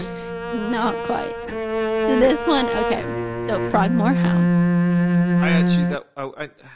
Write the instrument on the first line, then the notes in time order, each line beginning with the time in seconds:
cello
0.00 A#3
1.50 A3
2.26 A#3
2.98 A#2
3.73 F3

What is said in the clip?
Not quite. So this one, okay. So Frogmore House. I actually that I I,